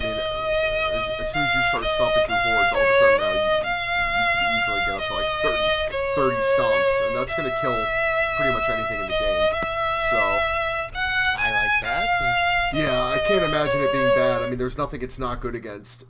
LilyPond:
\new Staff \with { instrumentName = "violin" } { \time 4/4 \tempo 4 = 132 dis''2. f''4 | dis''4 f''4 cis''4 dis''4 | f''2. dis''4~ | dis''4 cis''2. |
e''1 | dis''4 e''2. | fis''4 gis''4 f''2 | dis''2 cis''2 | }